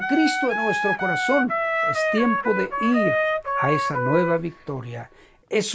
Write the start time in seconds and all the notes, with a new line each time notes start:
0.00 F#5
0.49 G#5
0.98 F#5
1.49 E5
1.94 D#5
2.18 C#5
2.44 B4
2.71 C#5
2.93 D#5
3.45 C#5
3.93 B4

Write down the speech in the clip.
Cristo en nuestro corazón, es tiempo de ir a esa nueva victoria. Es